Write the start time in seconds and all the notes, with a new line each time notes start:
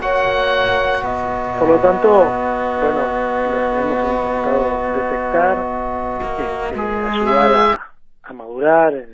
0.00 A#3 F#4 C#5 F#5
1.02 B3 B4 D#5
6.22 A#3
6.73 G#3 G#4
7.25 E5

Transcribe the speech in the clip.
Sí, sí, sí, sí, por lo tanto, bueno, los hemos intentado detectar, este, ayudar a, a madurar,